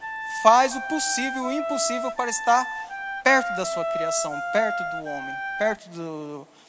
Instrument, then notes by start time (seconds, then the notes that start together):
clarinet
0.00 A5
0.70 G5
1.42 E5
2.15 A5
2.88 G5
3.25 F5
3.61 E5
4.29 F5
5.04 G5